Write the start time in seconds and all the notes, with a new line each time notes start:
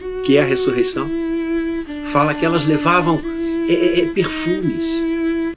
0.00 F#4
0.93 E4
1.86 D4
3.23 E4
4.15 D#4
4.62 E4